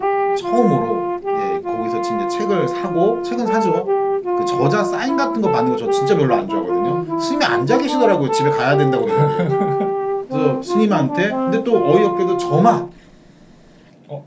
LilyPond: \new Staff \with { instrumentName = "saxophone" } { \time 4/4 \tempo 4 = 149 g'4 f'2 g'4 | f'1~ | f'8 a'4 g'4 f'4.~ | f'8 e'4 a'4 g'4 f'8 |
e'8 f'4 e'4 f'8 e'8 d'8~ | d'8 a'4 g'4 a'4 g'8~ | g'4. c'4 f'8 dis'8 d'8 | c'4 f'2. | }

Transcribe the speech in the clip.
처음으로 이제 거기서 진짜 책을 사고 책은 사죠. 그 저자 사인 같은 거 받는 거저 진짜 별로 안 좋아하거든요. 음. 스님이 앉아 계시더라고요. 집에 가야 된다고 그러더니. 그래서 스님한테 근데 또 어이없게도 저만 어